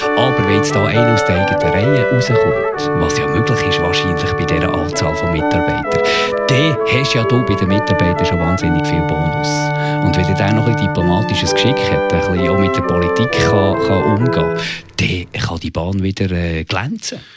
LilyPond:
<<
  \new Staff \with { instrumentName = "trumpet" } { \time 4/4 \tempo 4 = 131 d''4. e''8 fis''4 g''8 fis''8 | e''2 d''2~ | d''2~ d''8. e''4 fis''16~ | fis''8. e''4 d''4 cis''4~ cis''16~ |
cis''8. d''4 e''4 fis''4~ fis''16~ | fis''1 | a''4 g''2 e''4 | d''2 c''4 b'4 | }
  \new Staff \with { instrumentName = "horn" } { \time 4/4 a'2 d''2~ | d''4 cis''4 a'2~ | a'1~ | a'8. b'2 a'4~ a'16~ |
a'1~ | a'1~ | a'4 b'2 g'4 | a'4 e'4. fis'8 gis'4 | }
  \new Staff \with { instrumentName = "trombone" } { \time 4/4 fis'4. g'8 a'4 d'4 | b'4 a'8 g'16 a'16 fis'2~ | fis'2~ fis'8. e'4 d'16~ | d'8. b4 e'2~ e'16~ |
e'8. d'4. cis'8 d'4~ d'16~ | d'1~ | d'2. c'4~ | c'4 b4 c'8 d'8 e'4 | }
  \new Staff \with { instrumentName = "tuba" } { \time 4/4 d'4 d4 d'8 cis'8 b8 a8 | g4 a4 d2~ | d4.~ d16 d'4 cis'4 d'16~ | d'8. gis2 a4 g16~ |
g8. fis8 d8 a4 d4~ d16~ | d1 | f4 g2 c'4 | fis4 gis4 a4 e4 | }
>>